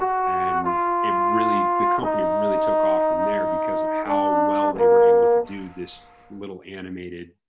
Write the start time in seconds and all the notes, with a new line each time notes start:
0.00 F#4
0.65 F4
2.03 D#4
4.07 D4
4.77 A#3